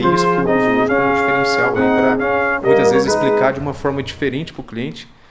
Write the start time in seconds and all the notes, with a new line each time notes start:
0.00 F3 F4 G#4 C5
0.45 C4 D#4 D#5
0.88 C#4 F5
1.74 C4 D#4 F#5
2.18 C#4 F5
2.62 G3 A#3 A#4 D#5
2.92 C#5
3.03 G#3 D#4 G#4 B4